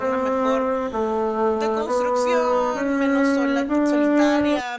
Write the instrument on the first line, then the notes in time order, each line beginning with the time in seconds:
bassoon
0.00 C4
0.92 A3
1.86 B3
2.74 C#4
3.68 D4